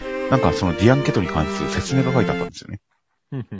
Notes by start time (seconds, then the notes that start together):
0.00 C4 D#4 G4 C5
0.31 A4
0.60 A#3 F4 A#4 D5
0.92 G#3
1.22 G3 G4 E5
1.86 F3 C4 A4 F5